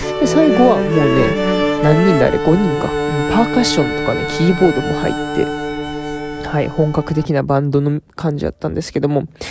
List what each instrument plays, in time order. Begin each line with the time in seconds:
0.00 cello D3, viola F#4, violin A4 D5
0.22 cello E3
0.46 cello F#3
0.67 cello G3
0.89 cello A3, viola E4, violin C#5
1.15 cello G3
1.34 cello F#3, viola D4, violin D5
1.60 cello D3
1.82 cello A3, violin E5
2.05 viola C#4
2.25 cello D3, viola D4, violin F#5